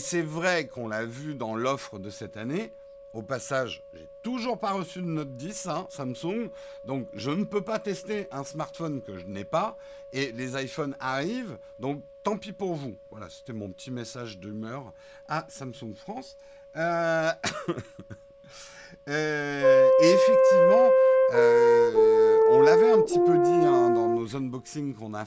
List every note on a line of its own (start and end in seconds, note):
0.00 19.60 C#5
19.60 21.33 C5
21.33 21.90 A#4
21.93 23.09 A4
23.09 24.25 F4